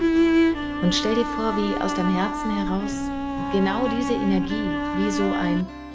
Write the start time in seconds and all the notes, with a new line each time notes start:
0.00 E4
0.54 D4
2.79 C#4
4.49 D4